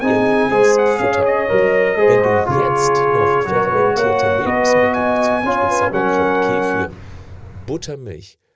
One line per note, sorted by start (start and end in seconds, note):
0.00 0.50 C4
0.00 0.50 D#4
0.00 0.50 G#4
0.00 0.74 G#5
0.50 0.99 G#3
0.50 1.48 G#4
0.50 0.99 C5
0.77 0.97 F#5
0.97 1.48 C#4
0.97 1.98 C#5
0.97 1.22 F5
1.25 2.48 D#5
1.48 1.95 F#3
1.48 1.97 A#4
1.95 2.44 G#3
1.95 2.22 G#4
1.95 2.47 C5
2.23 2.46 F#4
2.46 3.46 C#3
2.46 3.44 F4
2.46 3.48 G#4
2.46 3.96 C#5
3.45 3.70 F#3
3.45 5.42 F#4
3.45 3.68 A#4
3.68 3.95 G#3
3.68 3.92 B4
3.95 4.45 A#3
3.95 4.42 C#5
3.95 4.45 F#5
4.42 5.43 B3
4.42 4.92 B4
4.42 4.93 D#5
4.93 5.43 D#5
4.93 5.92 G#5
5.43 5.91 C#4
5.43 5.91 F4
5.43 5.68 C#5
5.68 5.92 B4
5.91 6.89 F#3
5.91 6.89 C#4
5.91 6.90 A#4
5.91 6.91 F#5